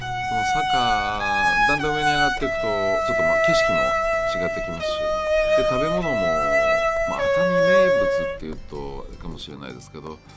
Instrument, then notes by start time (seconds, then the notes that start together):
violin
0.00 F#5
1.20 G#5
1.79 F#5
2.41 E5
4.79 D#5
6.02 E5
7.18 C#5